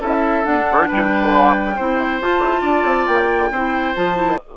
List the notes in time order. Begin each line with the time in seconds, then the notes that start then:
0.00 C#4 E4 A4 E5
0.44 D4 F#5
0.87 G3 B4 G5
1.75 C4 E4 C5
2.21 F4 A5
2.40 E4
2.61 D4 D5
2.84 C4
3.07 A#3 G5
3.50 C4 E4 C5
3.94 F3 F4 A5
4.15 E4